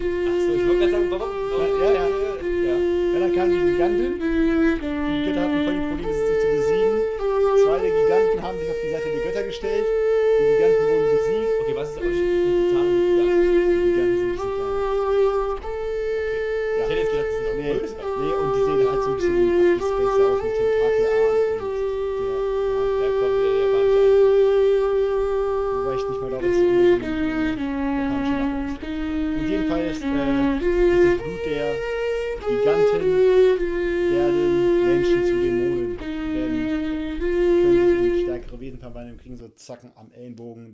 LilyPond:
\new Staff \with { instrumentName = "viola" } { \time 4/4 \tempo 4 = 50 f'4 g'4 f'4. e'8 | d'4 a'4 g'8 a'8 ais'4 | a'2 f'2 | g'4 a'2 g'4 |
f'8 g'8 a'4 g'2~ | g'2 f'8 dis'8 cis'4 | dis'4 cis'8 f'8 ais'4 gis'8 fis'8 | f'2 dis'4 f'4 | }